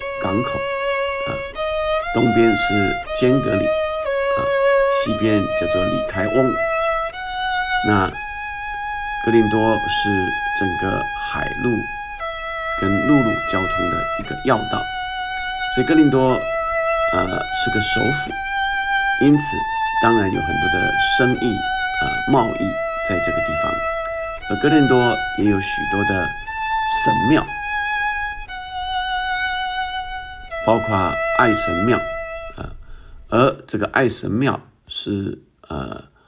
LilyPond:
\new Staff \with { instrumentName = "violin" } { \time 4/4 \tempo 4 = 59 cis''4. dis''8 f''4 dis''4 | cis''4 dis''4 e''4 fis''4 | gis''1 | e''2 fis''2 |
e''4 fis''4 g''4 a''4 | g''4 fis''4 e''2 | fis''4 gis''4 a''4 gis''4 | fis''2 e''2 | }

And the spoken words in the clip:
港口啊，东边是坚格里啊，西边叫做里开翁。那哥林多是整个海路跟陆路交通的一个要道，所以哥林多。呃，是个首府，因此当然有很多的生意、呃贸易在这个地方。而哥林多也有许多的神庙，包括爱神庙啊。而这个爱神庙是呃